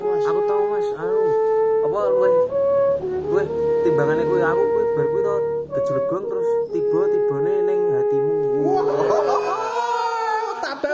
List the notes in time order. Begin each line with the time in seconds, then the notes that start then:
0.00 G#4
0.99 A4
2.00 B4
2.49 C#5
3.00 F#4
3.23 G#4
3.46 A#4
5.69 C#5
6.23 A#4
6.69 G#4